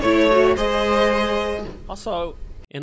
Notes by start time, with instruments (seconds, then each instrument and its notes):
0.00 cello A3, viola E4, violin C#5
0.31 viola F#4
0.55 cello G#3, viola G#4, violin C5 D#5